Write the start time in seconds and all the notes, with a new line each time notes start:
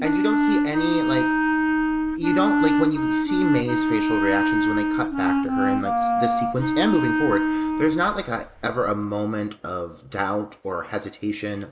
0.00 D4
0.71 D#4
2.20 D4
2.92 D#4
3.25 D4
3.65 D#4
5.10 C#4
5.45 C4
5.81 A#3
6.57 D#4